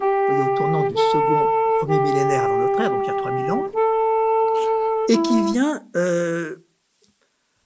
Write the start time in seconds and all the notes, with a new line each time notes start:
0.00 G4
0.94 A4
1.85 G4
3.73 A4
5.09 E4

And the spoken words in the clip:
vous voyez, au tournant du second au premier millénaire avant notre ère, donc il y a 3000 ans, et qui vient euh,